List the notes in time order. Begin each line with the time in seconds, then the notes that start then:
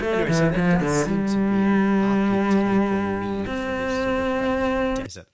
0.00 A3
0.27 E3
0.56 F3
0.80 D3
1.05 G3
3.46 C4